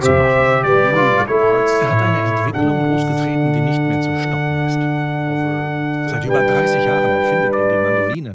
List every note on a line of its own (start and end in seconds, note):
0.00 0.63 C3
0.00 0.94 G4
0.00 0.63 C5
0.00 0.63 E5
0.63 1.26 G3
0.63 1.27 B4
0.63 1.26 D5
0.95 1.26 F4
1.26 1.90 A3
1.26 2.51 E4
1.26 6.26 A4
1.26 2.51 C#5
1.90 2.53 A2
2.51 6.26 D3
2.51 8.14 D4
2.51 6.28 F#5
6.26 8.13 G3
6.26 8.13 B4
6.26 7.52 G5
7.52 8.14 D5